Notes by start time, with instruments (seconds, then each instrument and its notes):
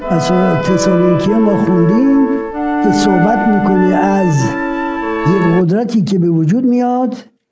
0.00 bassoon G#3, clarinet B3, oboe B4, flute E5
0.62 clarinet E4, flute D5
1.25 bassoon A3, oboe A4, flute C#5
2.49 clarinet D4, bassoon D4, flute F#5
3.74 flute A5
4.36 bassoon C#4, clarinet E4
5.00 bassoon A3, oboe C#5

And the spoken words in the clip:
تسالینکی ما خوندیم که صحبت می‌کنه از یک قدرتی که به وجود میاد